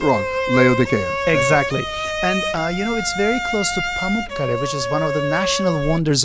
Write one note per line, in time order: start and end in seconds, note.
0.00 0.85 C5
0.85 1.70 C#5
1.70 2.56 D#5
2.57 4.28 F5
4.29 5.99 C#5